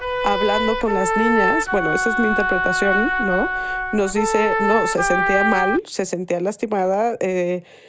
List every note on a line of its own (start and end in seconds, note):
0.00 0.82 B4
0.86 1.66 A4
1.66 4.12 F#4
4.14 4.97 A4
4.97 5.78 G4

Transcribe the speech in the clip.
hablando con las niñas, bueno, esa es mi interpretación, ¿no? Nos dice, no, se sentía mal, se sentía lastimada, eh,